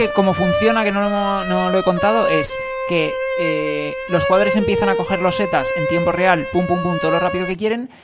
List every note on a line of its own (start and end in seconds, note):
0.00 1.00 D5
1.01 1.97 D#5
1.97 2.46 C#5
2.49 4.08 C5
4.08 4.33 C#5
4.33 4.58 C5
4.58 5.06 A#4
5.06 6.54 C5
6.54 7.53 C#5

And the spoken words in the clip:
Es que como funciona, que no lo, he contado, es que eh, los jugadores empiezan a coger los setas en tiempo real, pum, pum, pum, todo lo rápido que quieren,